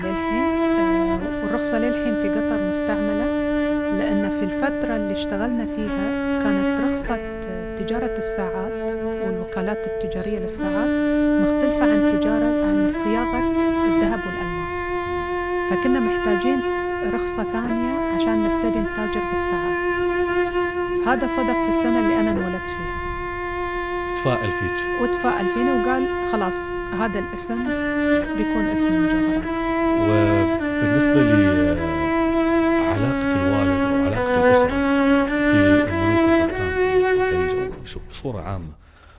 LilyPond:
\new Staff \with { instrumentName = "cello" } { \time 4/4 \tempo 4 = 51 e'4 d'2.~ | d'4 cis'4 a2~ | a4 d'2 e'4 | f'2. e'4 |
f'2 e'4 f'4~ | f'2.~ f'8 d'8 | dis'4 e'4 d'4 e'4 | cis'4 b8 cis'8 d'8 e'8 fis'4 | }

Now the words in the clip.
للحين آه، والرخصة للحين في قطر مستعملة. لأن في الفترة اللي اشتغلنا فيها كانت رخصة آه، تجارة الساعات والوكالات التجارية للساعات مختلفة عن تجارة عن صياغة الذهب والألماس. فكنا محتاجين رخصة ثانية عشان نبتدي نتاجر بالساعات. فهذا صدف في السنة اللي أنا انولدت فيها. تفائل فيك. وتفائل فيني وقال خلاص هذا الاسم بيكون اسم المجوهرات. وبالنسبة لعلاقه الوالد أو علاقة الأسرة بالملوك والحكام في في الخليج أو بصورة عامة.